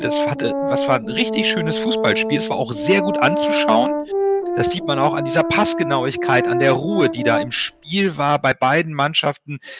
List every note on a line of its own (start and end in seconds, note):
0.00 0.33 D4
0.33 1.01 C#4
1.02 2.72 A3
2.72 4.08 D4
4.08 4.42 G4
4.42 4.76 F4
4.78 6.12 E4
6.12 6.81 F4
6.81 7.15 E4
7.16 7.50 D4